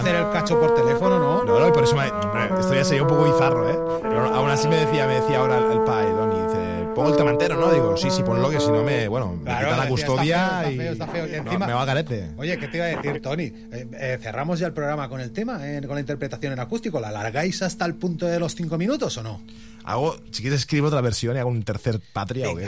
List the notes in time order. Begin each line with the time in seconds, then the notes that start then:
0.01 G#3
0.50 A#3
1.01 B3
1.46 A#3
2.00 G#3
2.48 F#3
2.99 E3
4.01 A3
6.97 D3
7.50 E3
8.00 F#3
8.52 D3
9.01 A3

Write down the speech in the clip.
hacer el cacho por teléfono, ¿no? No, no, y por eso me, hombre, esto ya sería un poco bizarro, ¿eh? Pero aún así raro, me decía, me decía ahora el, el pai, Tony, dice, pongo el tema entero, ¿no? Digo, sí, sí, ponlo que si no me, bueno, me Claro, quita la custodia feo, está y, feo, está feo. Y no, encima- me va a garete. Oye, ¿qué te iba a decir, Tony? Eh, eh, cerramos ya el programa con el tema, eh, con la interpretación en acústico. ¿La alargáis hasta el punto de los cinco minutos o no? Hago, si quieres escribo otra versión y hago un tercer patria o qué.